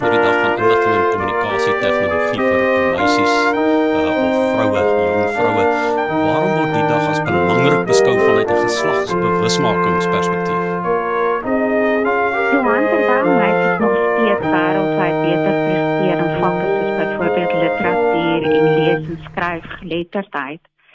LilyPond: <<
  \new Staff \with { instrumentName = "trumpet" } { \time 4/4 \tempo 4 = 101 ais'4 c''4 d''2 | dis''4 f''4 g''2 | f''2 g''2~ | g''16 f''4 dis''4 d''4 c''8.~ |
c''2~ c''16 cis''4 dis''8.~ | dis''16 f''4 dis''4 f''4 d''8.~ | d''16 g''2.~ g''8.~ | g''4 f''2 g''4 | }
  \new Staff \with { instrumentName = "horn" } { \time 4/4 f'2 ais'4 d''4 | c''4 ais'2 c''4~ | c''4 ais'2.~ | ais'16 a'4 g'4 f'8 g'8 a'8.~ |
a'2~ a'16 ais'4 gis'8.~ | gis'8. ais'8 c''2 ais'8.~ | ais'1~ | ais'4 c''4 ais'2 | }
  \new Staff \with { instrumentName = "trombone" } { \time 4/4 d'4 f'4. g'4 gis'8 | g'4 f'4 dis'2~ | dis'4 d'4~ d'16 dis'4 d'8.~ | d'16 c'4 ais8 c'8 d'8 e'8 f'8.~ |
f'2.~ f'16 dis'8.~ | dis'16 f'8 g'8 gis'4 a'4 f'8.~ | f'16 dis'2.~ dis'8.~ | dis'2 d'4 ais4 | }
  \new Staff \with { instrumentName = "tuba" } { \time 4/4 ais4 a4 ais4 b4 | c'4 d'4 dis'4 c'4 | gis4 ais4~ ais16 dis4.~ dis16~ | dis16 f4 g8 a8 ais4 f8.~ |
f2~ f16 ais4 c'8.~ | c'16 cis'4 gis4 f4 ais8.~ | ais16 dis2.~ dis16 f8 | g4 gis4 ais4 dis4 | }
>>